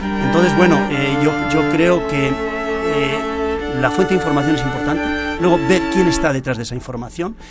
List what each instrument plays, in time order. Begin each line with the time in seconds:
0.00 cello G3, viola D4, violin A#4 G5
0.88 cello D3, violin A4 F5
1.79 cello A3, viola C#4, violin E5
3.59 cello D4, viola D4, violin F#5
4.94 violin G5
5.37 cello C#4, viola E4, violin A5